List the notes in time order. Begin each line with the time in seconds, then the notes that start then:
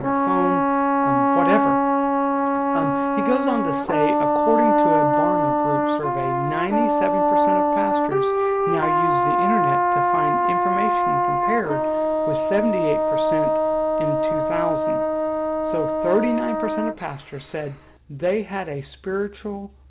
0.00 C#4
3.90 D4
6.02 F4
6.69 D4
8.10 G4
8.80 F4
11.67 D#4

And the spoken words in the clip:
your phone, um, whatever. Um, he goes on to say, according to a Barna Group survey, 97% of pastors now use the internet to find information compared with 78% in 2000. So 39% of pastors said they had a spiritual